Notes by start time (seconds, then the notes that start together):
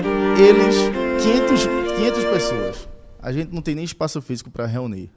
0.00 G3 D4 G4 A#4
0.91 A3 C4 F4 C5
1.82 A#3 D5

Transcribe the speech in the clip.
eles, 500, 500 pessoas, a gente não tem nem espaço físico para reunir.